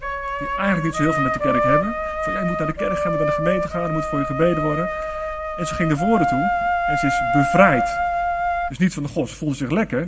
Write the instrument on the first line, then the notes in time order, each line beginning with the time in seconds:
flute
0.01 C#5
0.92 D#5
1.39 D5
1.81 D#5
2.76 D5
3.69 D#5
5.96 F5